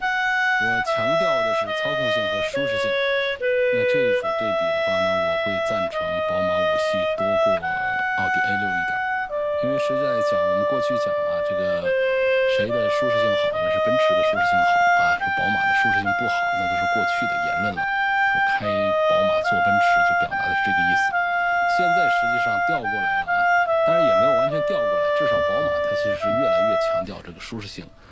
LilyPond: \new Staff \with { instrumentName = "clarinet" } { \time 4/4 \tempo 4 = 71 fis''4 e''4 dis''4 cis''4 | b'4 e''2 dis''4~ | dis''8 e''8 fis''2 d''4~ | d''2 c''4 d''4 |
dis''4 f''4 g''4 f''4~ | f''4 g''4 dis''4 f''4 | g''4 f''2 g''8 f''8 | e''4 d''2 e''4 | }